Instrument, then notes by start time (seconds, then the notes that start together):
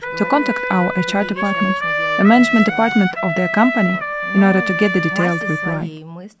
trumpet
0.01 B4
1.36 C#5
1.81 D5
2.24 E5
2.68 F#5
3.15 E5
4.00 D5